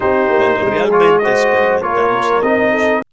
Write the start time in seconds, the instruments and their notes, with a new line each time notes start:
0.00 tuba C4, trombone D#4, horn G4, trumpet C5
0.29 tuba A#3
0.61 tuba G#3, horn G#4
0.91 trombone F4, trumpet C#5
1.18 trombone F#4, horn C5, trumpet D#5
1.82 tuba A#3, trombone F4, horn A#4, trumpet C#5
2.42 tuba C4, trombone D#4, trumpet D#5
2.71 horn A4